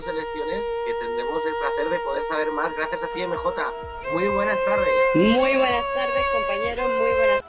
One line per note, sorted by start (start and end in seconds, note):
0.00 4.03 A#4
4.03 5.38 C5
5.38 6.73 C#5
6.77 7.40 C5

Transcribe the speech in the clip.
selecciones que tendremos el placer de poder saber más gracias a ti MJ. Muy buenas tardes. Muy buenas tardes compañeros, muy buenas